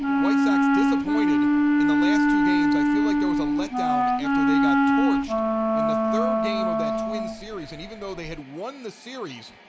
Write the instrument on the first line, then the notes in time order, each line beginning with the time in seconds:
clarinet
0.00 C#4
1.03 D4
3.69 B3
4.20 C#4
5.26 A3